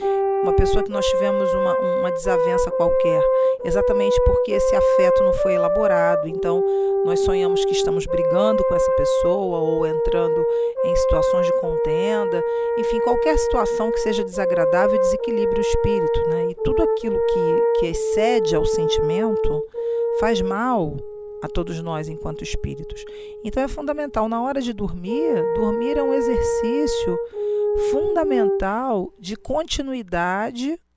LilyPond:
\new Staff \with { instrumentName = "horn" } { \time 4/4 \tempo 4 = 67 g'4 c''4. b'8 c''4 | b'4 c''4 d''4 g'4~ | g'4 c''4. ais'4. | c''4 ais'2. |
c''4 ais'4. a'8 ais'4 | a'2 ais'4 gis'4~ | gis'1 | ais'2~ ais'8 gis'4 g'8 | }